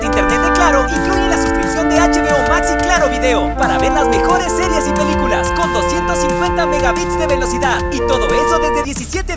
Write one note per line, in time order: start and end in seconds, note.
0.00 0.88 B3
0.00 0.88 D4
0.00 0.89 D5
0.00 1.79 G5
0.88 1.75 C#4
0.88 1.76 E4
0.88 3.55 A4
1.75 3.51 D4
1.75 3.52 D4
1.75 3.54 F5
3.53 3.98 C4
3.53 4.43 E4
3.53 7.99 C5
3.53 4.43 G5
3.98 4.42 A#3
4.44 4.83 A3
4.44 8.85 F4
4.44 7.96 A5
4.83 5.28 G3
5.32 7.95 F3
7.95 8.83 A#3
7.95 8.85 D5
7.95 8.84 A#5